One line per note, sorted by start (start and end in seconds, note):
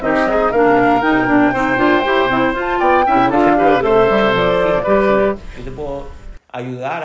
0.00 0.51 C4
0.00 0.26 D#4
0.00 0.29 G4
0.00 0.51 D#5
0.28 0.51 D#4
0.28 0.53 G#4
0.51 1.02 A#3
0.51 1.01 D4
0.51 1.53 A#4
0.51 1.01 F5
1.01 1.26 D#4
1.01 1.27 D#4
1.01 2.54 G5
1.27 1.52 D4
1.27 1.53 D4
1.53 1.77 C4
1.53 1.77 D#4
1.53 2.79 C5
1.77 2.02 D4
1.77 2.02 F4
2.04 2.29 E4
2.04 2.29 G4
2.29 2.53 C4
2.29 2.53 E4
2.53 2.79 F4
2.53 3.04 F4
2.60 2.79 A5
2.79 3.05 B3
2.79 3.04 D5
2.79 3.30 G5
3.06 3.30 C#4
3.06 3.32 E4
3.06 3.29 E5
3.29 3.81 D4
3.29 3.56 F4
3.29 3.55 A4
3.29 3.82 F5
3.56 3.80 G4
3.56 3.83 B4
3.80 4.08 A3
3.80 4.82 A4
3.80 4.83 C5
3.80 4.33 E5
4.09 4.33 G3
4.33 4.83 F3
4.33 5.37 D5
4.83 5.37 G3
4.83 5.36 G4
4.83 5.34 B4